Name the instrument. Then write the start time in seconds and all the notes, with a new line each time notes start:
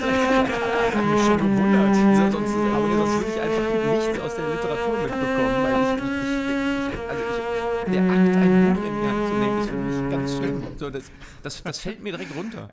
cello
0.00 C4
0.47 A#3
0.93 G#3
1.40 G3
2.31 G#3
3.22 A3
4.17 A#3
5.08 C4
5.98 C#4
6.94 A#3
7.86 F#3
8.75 G#3
9.69 C#3